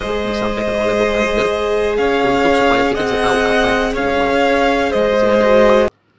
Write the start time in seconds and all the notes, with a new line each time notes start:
0.00 G#3 G#4 C5 D#5
1.96 C#4 C#5 F5
2.94 C4 D#5 F#5
3.93 C#4 C#5 F5
4.90 G#3 C5 D#5
5.44 F#4